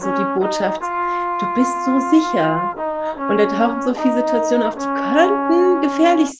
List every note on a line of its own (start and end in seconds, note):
0.01 0.41 C#4
0.41 0.80 D#4
0.80 2.76 F4
2.76 3.16 D#4
3.16 3.95 C#4
3.97 4.75 D#4
4.75 6.32 C#4